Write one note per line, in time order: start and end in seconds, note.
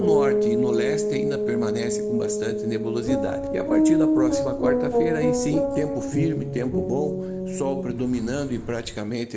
0.00 3.06 G#3
3.07 3.67 C#4
3.67 4.28 D#4
4.29 4.59 C#4
4.61 4.91 B3
4.91 5.20 A#3
5.20 5.51 B3
5.52 6.12 C#4
6.12 6.72 C#3
6.72 7.94 F#3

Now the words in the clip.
norte e no leste ainda permanece com bastante nebulosidade. E a partir da próxima quarta-feira, aí sim, tempo firme, tempo bom, sol predominando em praticamente